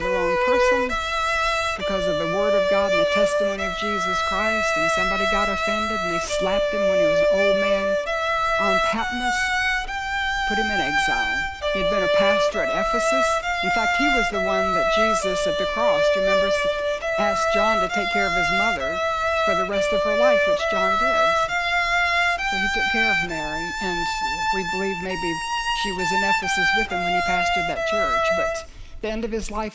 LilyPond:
\new Staff \with { instrumentName = "violin" } { \time 4/4 \tempo 4 = 67 b'4 e''4 d''2 | e''2. d''4~ | d''4 e''4 fis''4 g''4~ | g''4 d''4 e''4 f''4 |
e''4 d''2 e''4 | f''4 e''4 d''4 e''4 | f''4 g''4 a''2 | ais''4 a''8 g''8 f''4 e''4 | }